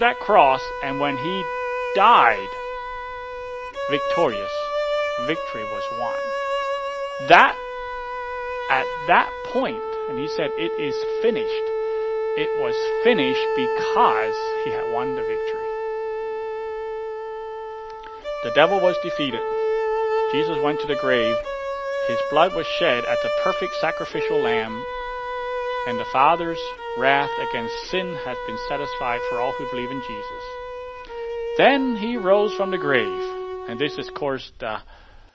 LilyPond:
\new Staff \with { instrumentName = "violin" } { \time 4/4 \tempo 4 = 56 b'2.~ b'8 cis''8 | d''4 cis''2 b'4~ | b'4 a'2.~ | a'1~ |
a'4 d''4 a'4. d''8 | cis''4 d''4. a'8 b'4~ | b'4 ais'4 b'2~ | b'4 ais'4 fis'2 | }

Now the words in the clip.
that cross and when he died victorious, victory was won. That at that point, and he said, It is finished. It was finished because he had won the victory. The devil was defeated. Jesus went to the grave. His blood was shed at the perfect sacrificial lamb, and the Father's wrath against sin has been satisfied for all who believe in Jesus. Then he rose from the grave, and this is, of course, the